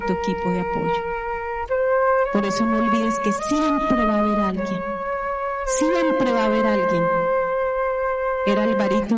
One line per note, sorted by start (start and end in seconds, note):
0.00 1.67 A#4
1.69 2.25 C5
2.25 3.38 C#5
3.38 4.51 D#5
4.55 5.66 C#5
5.66 9.05 C5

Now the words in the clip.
tu equipo de apoyo. Por eso no olvides que siempre va a haber alguien. Siempre va a haber alguien. Era Alvarito